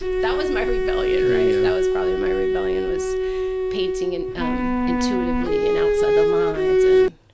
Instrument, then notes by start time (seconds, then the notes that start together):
viola
0.01 F#4
4.37 B3
5.45 G#4
6.56 F#4